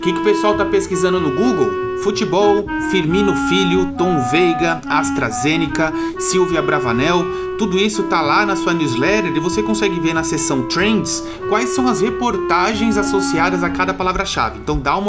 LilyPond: \new Staff \with { instrumentName = "clarinet" } { \time 4/4 \tempo 4 = 137 e'2 fis'2~ | fis'4. e'8 dis'4 cis'4~ | cis'4 b2 cis'4 | b8 cis'8 dis'8 e'8 fis'2~ |
fis'2 e'2~ | e'1~ | e'2 fis'2 | f'4 cis'2. | }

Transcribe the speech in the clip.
que, que o pessoal tá pesquisando no Google? Futebol, Firmino Filho, Tom Veiga, AstraZeneca, Silvia Bravanel, tudo isso tá lá na sua newsletter e você consegue ver na seção Trends quais são as reportagens associadas a cada palavra-chave. Então dá uma